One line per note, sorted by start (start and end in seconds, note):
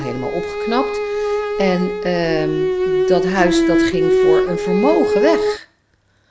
0.00 2.22 G#4
2.24 3.35 F#4
3.37 3.91 E4
3.91 4.45 F#4
4.45 5.57 G#4